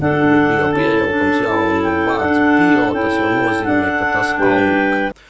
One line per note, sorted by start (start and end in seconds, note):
0.00 0.73 D4
0.00 4.39 A4
0.00 0.72 F#5
0.72 2.20 C#4
0.72 1.09 E4
0.72 1.81 A5
1.09 1.45 D4
1.47 2.18 E4
1.82 2.18 G5
2.18 2.91 D4
2.18 2.92 D4
2.18 2.91 F#5
2.92 3.65 C#4
2.92 3.64 E4
2.92 3.64 G5
3.64 5.11 D4
3.64 4.38 D4
3.64 4.37 F#5
4.37 5.11 G3
4.37 5.12 B4
4.37 5.11 G5